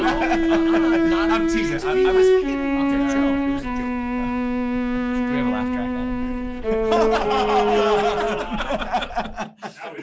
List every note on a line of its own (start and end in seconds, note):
0.00 1.80 E4
1.82 2.42 F#4
2.42 3.62 C#4
3.62 6.62 B3
6.63 7.22 A3
7.22 8.42 G#3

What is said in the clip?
uh-uh, not I'm teasing. I, I was kidding. It was a all joke. right, it was a joke. Do we have a laugh track, Adam? Now we